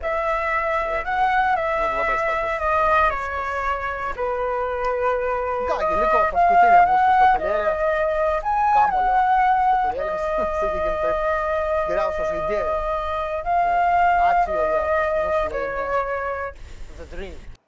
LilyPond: \new Staff \with { instrumentName = "flute" } { \time 4/4 \tempo 4 = 116 e''2 fis''4 e''4~ | e''4 dis''4 cis''2 | b'2.~ b'16 dis''8.~ | dis''16 f''4 fis''4 dis''4.~ dis''16~ |
dis''16 gis''4 fis''2 dis''8.~ | dis''1~ | dis''2 f''2 | dis''2 cis''2 | }